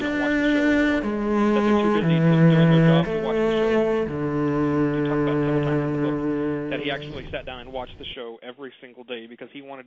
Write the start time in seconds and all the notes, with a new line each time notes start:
0.00 D4
1.02 G#3
2.02 E3
3.05 A3
4.06 D3